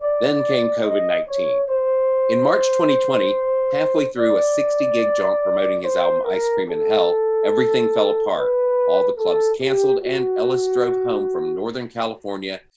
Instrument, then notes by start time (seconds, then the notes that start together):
horn
0.00 D5
0.83 D#5
1.27 C#5
1.67 C5
4.17 D5
5.83 C5
6.25 A#4
6.67 A4
8.36 B4
9.17 A4
9.60 G4
10.00 F#4